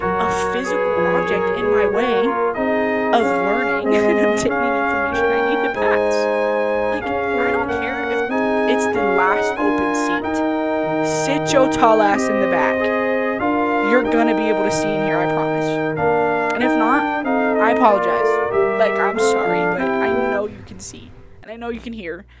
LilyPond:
<<
  \new Staff \with { instrumentName = "trumpet" } { \time 4/4 \tempo 4 = 94 cis''1 | dis''4 f''4 dis''4 f''4 | g''4 gis''2 f''4 | fis''4 gis''4 f''8 fis''8 gis''4 |
g''2. dis''4~ | dis''4 f''4 g''2~ | g''4 f''4 g''4 f''8 dis''8 | d''4 e''4 f''4 g''4 | }
  \new Staff \with { instrumentName = "horn" } { \time 4/4 ais'4 b'4 ais'8 b'8 ais'4 | gis'1 | ais'4 c''2 gis'4 | ais'4 gis'2 ais'4~ |
ais'2. c''4~ | c''4 ais'2.~ | ais'2. a'4 | ais'2 a'4 g'4 | }
  \new Staff \with { instrumentName = "trombone" } { \time 4/4 fis'4 gis'2 fis'8 f'8 | dis'4 cis'4 gis4 cis'4~ | cis'4 dis'2 cis'4~ | cis'4 dis'4 cis'8 dis'8 f'4 |
dis'2. g'4 | gis'4 f'4 dis'2~ | dis'4 d'4 dis'8 d'8 dis'4 | f'4 g'4 c'8 d'8 e'4 | }
  \new Staff \with { instrumentName = "tuba" } { \time 4/4 fis4. f8 fis8 gis8 ais4 | c'4 cis'4 c'4 cis'4 | ais4 gis2 cis'8 b8 | ais4 c'4 cis'4 d'4 |
dis'4 dis4 dis'4 c'4~ | c'4 d'4 dis'4 dis4~ | dis4 ais4 dis'8 d'8 c'4 | ais8 a8 g4 a8 f8 c'8 b8 | }
>>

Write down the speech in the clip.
a physical object in my way of learning and obtaining information I need to pass. Like, I don't care if it's the last open seat. Sit your tall ass in the back. You're gonna be able to see in here, I promise. And if not, I apologize. Like, I'm sorry, but I know you can see. And I know you can hear.